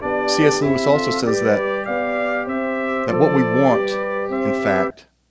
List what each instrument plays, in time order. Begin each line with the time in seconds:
0.00 tuba B3, trombone D4, horn G4, trumpet D5
0.61 tuba C4, trombone E4, trumpet E5
0.92 trombone F4, horn A4
1.25 tuba G3, trombone G4, horn B4, trumpet D5
1.84 tuba B3, horn D5, trumpet F5
2.45 tuba C4, horn C5, trumpet E5
3.07 tuba F3, trombone A4, trumpet D5
3.68 tuba G3, trombone G4, horn B4
4.29 tuba C4, horn C5, trumpet E5
4.61 horn B4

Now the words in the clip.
C.S. Lewis also says that, that what we want, in fact,